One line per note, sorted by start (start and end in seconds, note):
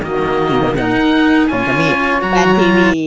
0.00 0.73 D#3
0.00 0.76 A#3
0.00 0.75 F#4
0.00 0.75 D#5
0.75 1.48 D#4
0.75 1.50 D#4
0.75 1.48 A#4
0.75 1.47 F#5
1.47 2.22 C#4
1.47 2.21 F4
1.47 2.94 C#5
1.47 2.20 G#5
2.21 2.94 F#3
2.21 2.57 F#4
2.21 2.94 A#5
2.58 2.94 F4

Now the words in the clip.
อ่าทีวีดาวเทียมของแกรมมี่แฟนทีวี